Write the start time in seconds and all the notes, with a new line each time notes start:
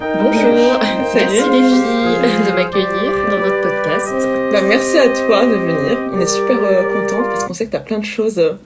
0.00 D#4 A#4 G5
0.35 D4
0.67 C4 C5
1.00 A#3
1.34 G#3 F4 F5
1.71 G4
2.03 F3 G#4
2.71 G3 G4 D5
3.39 B4
4.06 C4 C5 D#5
6.11 G3 A#4 D5
7.17 F4